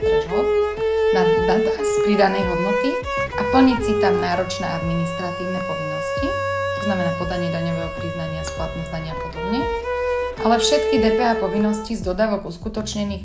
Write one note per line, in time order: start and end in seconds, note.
0.00 0.25 A4
0.29 0.77 G#4
0.77 1.77 A4
1.77 2.27 G#4
2.27 3.03 B4
3.03 3.29 C#5
3.31 3.68 B4
3.68 3.79 A#4
3.79 4.30 G#4
4.30 9.08 C#5
9.08 9.33 B4
9.34 9.83 A#4
9.83 10.33 B4
10.37 11.88 A4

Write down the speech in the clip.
threshold, na, na z pridanej hodnoty a plniť si tam náročné administratívne povinnosti, to znamená podanie daňového priznania, splatnosť dania a podobne, ale všetky DPH povinnosti z dodávok uskutočnených